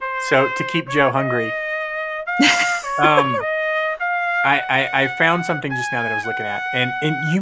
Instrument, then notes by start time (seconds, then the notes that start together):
trumpet
0.00 C5
0.86 C#5
1.16 D#5
2.25 F5
2.83 C#5
3.39 D#5
3.99 F5
4.50 F#5
5.69 G#5
6.23 F#5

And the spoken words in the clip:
so to keep Joe hungry, um, I, I I found something just now that I was looking at, and and you